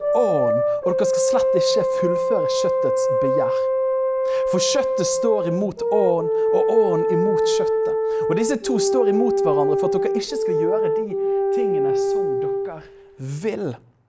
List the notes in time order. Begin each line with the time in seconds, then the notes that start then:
0.00 D5
0.82 C5
5.77 A#4
6.16 A4
8.62 G4
10.28 A4
11.08 G4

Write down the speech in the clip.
ånden, og dere skal slett ikke fullføre kjøttets begjær. For kjøttet står imot ånden, og ånden imot kjøttet. Og disse to står imot hverandre for at dere ikke skal gjøre de tingene som dere vil.